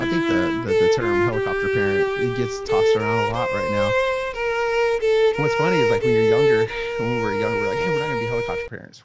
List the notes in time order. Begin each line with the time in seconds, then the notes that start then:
0.00 E4
0.67 A4
1.00 F4
1.32 G4
2.67 A4
2.99 A#4
3.34 C5
4.33 A#4
5.00 A4
5.33 A#4
6.00 A4
6.68 A#4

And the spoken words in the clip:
I think the, the the term helicopter parent it gets tossed around a lot right now. What's funny is like when you're younger, when we were younger, we're like, hey, we're not going to be helicopter parents.